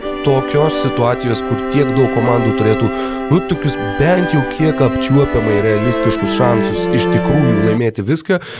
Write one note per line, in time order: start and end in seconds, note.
0.00 1.11 B3
0.00 1.07 D4
0.00 5.63 G4
0.00 1.07 D5
1.07 3.48 C4
1.07 3.52 C4
1.07 3.52 E5
3.51 4.58 B3
3.51 4.57 D4
3.51 4.58 G5
4.57 5.10 C4
4.57 5.11 C4
4.57 6.72 E5
5.11 5.64 B3
5.11 5.65 D4
5.65 6.19 A3
5.65 6.71 E4
5.65 6.18 C5
6.18 6.74 G3
6.18 7.78 A4
6.71 7.78 F3
6.71 7.24 F4
6.71 7.78 D5
7.24 7.77 E4